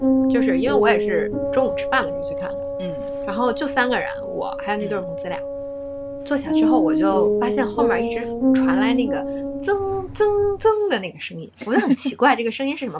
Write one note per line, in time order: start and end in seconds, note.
0.00 0.65 C4
0.67 1.31 G#3
1.32 6.46 C#4
6.46 7.10 D#4
7.10 7.74 G#3
7.76 8.40 A#3
8.40 9.04 C4
9.04 9.69 C#4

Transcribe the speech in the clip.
就是因为我也是中午吃饭的时候去看的，嗯。然后就三个人，我还有那对母子俩。坐下之后，我就发现后面一直传来那个增增增的那个声音，我就很奇怪，这个声音是什么？